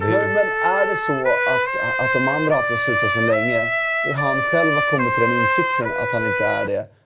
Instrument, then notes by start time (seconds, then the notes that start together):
trumpet
0.00 A4
1.25 B4
1.66 C5
2.50 D5
3.32 E5
4.16 D5
4.98 C5
5.84 B4